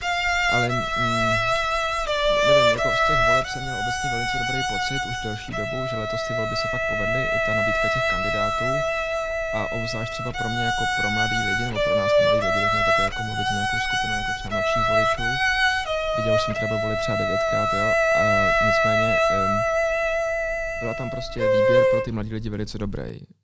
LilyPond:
\new Staff \with { instrumentName = "violin" } { \time 4/4 \tempo 4 = 87 f''4 e''2 d''4 | e''4 fis''2. | e''1~ | e''2. fis''4~ |
fis''4 d''4 e''4 fis''4~ | fis''4 e''4 fis''4 dis''4 | e''1~ | e''2. c''4 | }